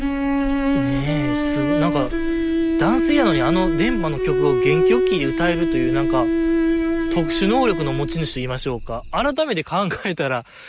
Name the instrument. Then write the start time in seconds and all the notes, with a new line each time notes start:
viola
0.00 C#4
1.05 D4
2.10 E4
4.16 F#4
5.20 E4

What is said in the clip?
ねえ、す、なんか、男性やのにあの電波の曲を元気をキーで歌えるというなんか、特殊能力の持ち主と言いましょうか。改めて考えたら、